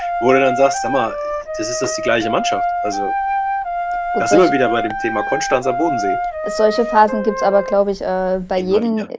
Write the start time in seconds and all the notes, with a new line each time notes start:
0.00 F5
0.73 G5
1.06 D5
1.45 D#5
2.19 F5
2.91 G5
3.64 F5
4.88 G5
5.62 F5
6.31 D#5
7.06 C5